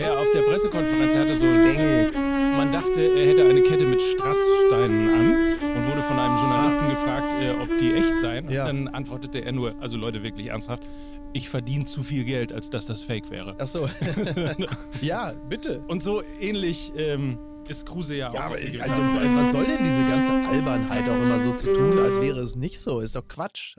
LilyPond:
\new Staff \with { instrumentName = "viola" } { \time 4/4 \tempo 4 = 86 gis'4 dis'4 e'8 dis'8 cis'4 | fis'2 g'4 e'4 | d'2. e'4 | d'1~ |
d'1~ | d'1~ | d'2. c'8 b8 | c'2 b4 g4 | }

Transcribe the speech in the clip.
Der auf der Pressekonferenz hatte so. Die Bengals man dachte, er hätte eine Kette mit Strasssteinen an und wurde von einem Journalisten ah. gefragt, äh, ob die echt seien. Ja. Und dann antwortete er nur, also Leute, wirklich ernsthaft, ich verdiene zu viel Geld, als dass das Fake wäre. Ach so. ja, bitte. Und so ähnlich ähm, ist Kruse ja, ja auch. Ja, also was soll denn diese ganze Albernheit auch immer so zu tun, als wäre es nicht so? Ist doch Quatsch.